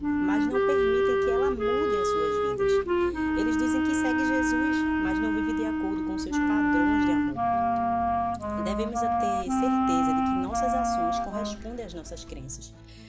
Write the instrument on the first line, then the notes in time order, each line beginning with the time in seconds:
clarinet
0.00 D4
0.51 G4
1.56 G#4
2.56 G4
2.85 F4
3.12 D#4
6.28 D4
7.33 A#3
8.37 G#3
8.91 A#3
9.45 C4
10.48 A#3
11.28 G#3